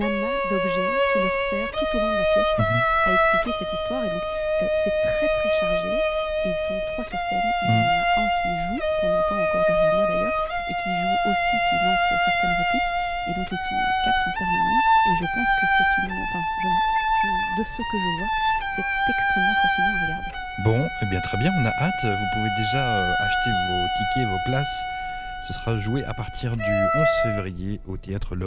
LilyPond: \new Staff \with { instrumentName = "violin" } { \time 4/4 \tempo 4 = 70 cis''2 dis''4 e''4 | dis''1~ | dis''16 f''2 dis''4.~ dis''16~ | dis''16 f''2.~ f''8 fis''16~ |
fis''8. a''4 g''4 a''4~ a''16~ | a''8. ais''8 a''8 g''2 fis''16~ | fis''1~ | fis''2. e''4 | }